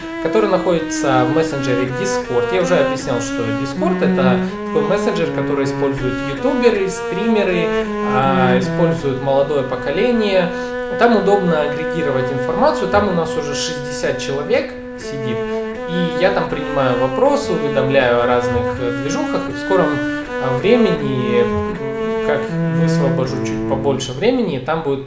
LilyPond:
\new Staff \with { instrumentName = "cello" } { \time 4/4 \tempo 4 = 80 e'4 dis'4 cis'8 b8 ais8 c'8 | cis'4 fis4 gis4 cis4 | cis'8 b8 ais4 a8 gis8 fis8 e8 | b1~ |
b1 | a4 b4 c'4 a4 | b4 cis'4 d'4 b8 a8 | gis4 a4 e4 a,4 | }